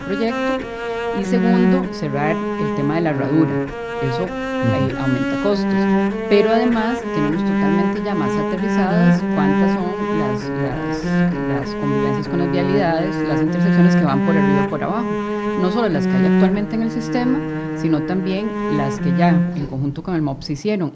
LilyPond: \new Staff \with { instrumentName = "cello" } { \time 4/4 \tempo 4 = 98 cis'8 c'8 ais4 fis4 gis4~ | gis4 cis4 ais4 c'4 | cis'4 g4 a4 ais8 gis8 | g4 gis4 g8 f8 g4 |
gis4 cis8 dis8 f8 cis8 gis4 | cis4 dis4 f4 g4 | gis2 fis4 dis4~ | dis2 gis4 f4 | }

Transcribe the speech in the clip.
proyecto. Y segundo, cerrar el tema de la herradura. Eso eh, aumenta costos. Pero además tenemos totalmente ya más aterrizadas cuántas son las, las, las convivencias con las vialidades, las intersecciones que van por arriba y por abajo no solo las que hay actualmente en el sistema, sino también las que ya en conjunto con el MOP se hicieron.